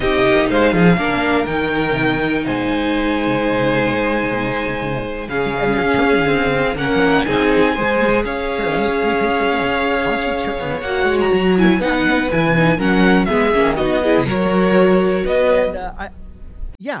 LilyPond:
<<
  \new Staff \with { instrumentName = "violin" } { \time 4/4 \tempo 4 = 122 dis''4 f''2 g''4~ | g''4 gis''2.~ | gis''2~ gis''8. f''4~ f''16~ | f''4.~ f''16 fis''4 gis''4~ gis''16~ |
gis''8. f''2.~ f''16~ | f''2 fis''8. ais''8. gis''8 | fis''4 gis''4 fis''4 e''4 | dis''4 cis''2 dis''4 | }
  \new Staff \with { instrumentName = "violin" } { \time 4/4 g'4 c''8 gis'8 ais'2~ | ais'4 c''2.~ | c''2~ c''8. gis'4~ gis'16~ | gis'4.~ gis'16 ais'4 gis'4 c''16~ |
c''8. cis''2.~ cis''16~ | cis''1 | b'2 ais'4 gis'4 | fis'8 gis'8 ais'2 b'4 | }
  \new Staff \with { instrumentName = "viola" } { \time 4/4 dis'2 d'4 dis'4~ | dis'1~ | dis'2~ dis'8. cis'4~ cis'16~ | cis'4~ cis'16 c'8 cis'4 dis'4 gis'16~ |
gis'1~ | gis'2 fis'4. e'8 | dis'4 e'8 dis'8 cis'4 b8 cis'8 | dis'8 e'8 fis'2. | }
  \new Staff \with { instrumentName = "cello" } { \time 4/4 c'8 ais8 gis8 f8 ais4 dis4~ | dis4 gis2.~ | gis2~ gis8. cis4 cis'16~ | cis'8. c'4 ais4 c'4 gis16~ |
gis8. cis'2.~ cis'16~ | cis'4. b8 ais8 gis8 fis4 | b4 e4 fis4 gis8 ais8 | b4 fis2 b4 | }
>>